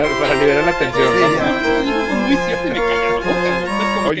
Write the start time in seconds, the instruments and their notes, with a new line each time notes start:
0.00 bassoon E4, cello G4, viola C5, violin C6
0.23 violin A#5
0.47 bassoon F4, cello F4, violin A5
0.92 bassoon A#3, viola D5, violin A#5
1.37 bassoon C4, cello E4, viola C5, violin G5
1.62 bassoon A#3
1.84 bassoon A3, cello F4, violin G#5
2.08 bassoon G3
2.30 bassoon F3
2.73 bassoon A#3, viola C#5, violin F5
3.21 bassoon F3, viola C5, violin G#5
3.65 bassoon G3, viola C#5, violin A#5